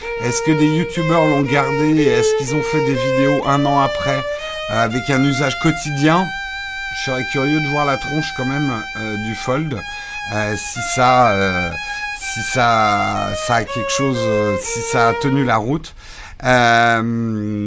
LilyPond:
\new Staff \with { instrumentName = "violin" } { \time 4/4 \tempo 4 = 123 ais'2 c''4 ais'4 | a'4 ais'4 c''4 d''4~ | d''4 dis''4 f''2 | g''1~ |
g''1 | gis''2 f''4 g''4 | gis''4 g''4 f''4 dis''4 | cis''4 c''4 ais'2 | }